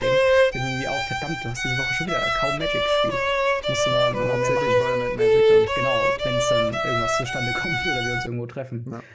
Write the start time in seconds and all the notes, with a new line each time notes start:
0.01 C5
0.51 G5
1.55 F#5
2.07 E5
2.60 D5
3.09 C#5
3.63 D5
4.13 B4
5.18 A4
5.66 C#5
6.18 D5
6.72 E5
7.25 F#5